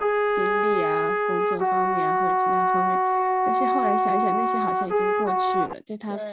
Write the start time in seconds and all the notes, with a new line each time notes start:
0.00 G#4
1.60 F#4
4.89 G#4
5.26 F#4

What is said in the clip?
经历啊，工作方面啊，或者其他方面。但是后来想一想，那些好像已经过去了，就它